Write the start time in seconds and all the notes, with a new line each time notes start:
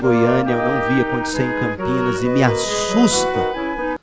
0.00 A#3 F4 D5
0.44 D#3 G4 D#5
0.87 D#4 A#4
1.31 G#3 G#4 B4
1.77 F#3 F#4 A#4 C#5
2.20 B3 B4 D#5
2.44 A#3
2.65 G#3 G#4
2.87 F#3
3.09 E3 F#4 F#5
3.32 D#3
3.53 C#3 E4 G#5
3.75 B3 D#4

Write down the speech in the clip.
Goiânia, eu não vi acontecer em Campinas e me assusta